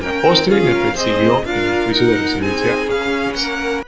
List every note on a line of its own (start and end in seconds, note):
0.00 0.24 A#3
0.00 0.24 C#4
0.00 0.48 A#4
0.00 0.48 G5
0.24 0.48 C4
0.24 0.45 D#4
0.45 0.94 C#4
0.45 0.93 F4
0.45 0.72 G#4
0.45 0.97 F5
0.73 0.95 A#4
0.94 1.42 C4
0.94 1.43 G#4
0.94 1.43 C5
0.94 1.45 D#5
1.44 1.89 D4
1.44 1.93 F4
1.44 2.43 A#4
1.44 1.93 F5
1.89 2.37 D#4
1.89 2.88 D#4
1.89 2.41 F#5
2.41 2.86 C4
2.41 3.36 G#4
2.41 2.89 G#5
2.86 3.34 C#4
2.86 3.83 C#4
2.86 3.33 F5
3.33 3.83 A#3
3.33 3.83 A#4
3.33 3.81 F#5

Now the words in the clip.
la postre le persiguió en el juicio de residencia a Cortés,